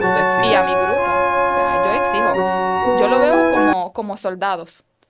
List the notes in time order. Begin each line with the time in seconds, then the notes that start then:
0.00 F#3 F#4 C#5 A5
0.46 C#4 G#5
0.96 F4
2.33 F#3 F#4 A#5
2.82 B3 B4
3.28 E4 G#5
3.51 D#4 F#4